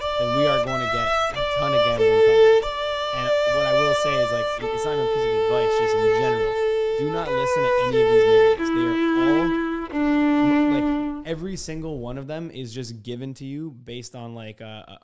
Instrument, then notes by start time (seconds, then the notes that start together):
violin
0.00 D5
0.67 E5
1.35 D5
1.98 A4
2.62 D5
4.61 A4
7.26 B4
7.92 A4
8.58 E4
9.91 D4